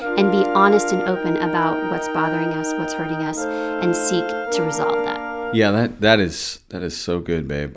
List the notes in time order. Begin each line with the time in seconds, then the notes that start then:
0.00 D4 F4 A#4 F5
1.10 D#4 G5
3.34 A3 C5 F5
4.44 A#3 D4 A#4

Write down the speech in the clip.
and be honest and open about what's bothering us, what's hurting us, and seek to resolve that. Yeah, that that is that is so good, babe.